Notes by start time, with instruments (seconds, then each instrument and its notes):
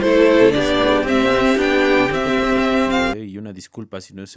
0.00 cello A3, viola E4, violin A4 C5
0.51 cello B3, viola D4, violin G4 D5
1.03 cello C4, viola C4, violin E5
1.57 cello B3, viola D4, violin G5
2.10 viola C4, cello C4, violin E5
2.90 violin F5